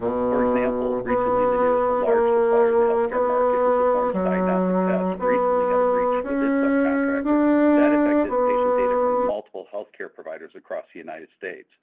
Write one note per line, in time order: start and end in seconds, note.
0.00 1.02 B2
1.06 2.05 B3
2.05 3.09 A#3
3.10 4.13 B3
4.13 5.16 F#3
5.19 6.23 B3
6.23 7.24 C#4
7.24 8.27 D4
8.29 9.31 B3